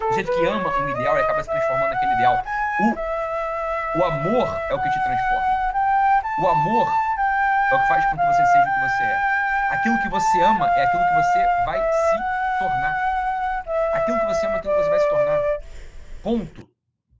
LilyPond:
\new Staff \with { instrumentName = "flute" } { \time 4/4 \tempo 4 = 123 a'8 b'8 cis''4 dis''4 e''4 | fis''4 gis''4 e''2~ | e''4.~ e''16 fis''2 g''16~ | g''8. a''2 g''4~ g''16~ |
g''8. f''4 g''2~ g''16~ | g''8. a''4 f''2~ f''16 | e''4 fis''2. | e''2 d''2 | }